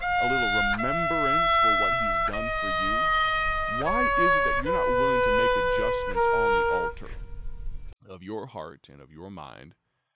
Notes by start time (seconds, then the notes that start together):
0.00 F5
0.77 E5
2.32 D#5
3.85 C#5
4.64 B4
6.14 A#4